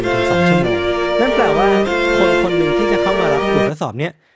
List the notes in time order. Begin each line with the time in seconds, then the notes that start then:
0.00 A3 F4 C5 F5
0.32 F3
0.64 A#3 A#4 D5
1.26 A3 G4
1.54 G3 D#5
1.83 A3 F4 C5 F5
2.47 A#3 A#4 D5
3.09 A3 G4
3.38 G3 D#5